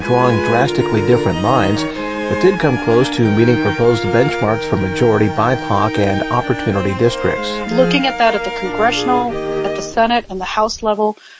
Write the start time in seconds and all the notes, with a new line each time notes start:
0.00 G#3 F4 B4 G#5
0.64 D3 A#4 A#5
1.31 D#3 D#4 D#5
1.76 C#5
1.93 G#3 C5 G#5
2.57 A#3 D4 A#4
3.21 D#3 D#4 G5
3.84 A#3 F4 F5
4.48 D#3 D#4 G5
5.75 D#4
6.41 D4
6.72 C4 C5
7.05 A#3
7.35 G#3 F5
7.67 F3 G#4
8.00 A#3 A#4
8.62 A#2 D4
8.95 G#4
9.28 D#3 A#3 G4 D#5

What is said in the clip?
drawing drastically different lines, but did come close to meeting proposed benchmarks for majority BIPOC and opportunity districts. Looking at that at the congressional, at the Senate, and the House level,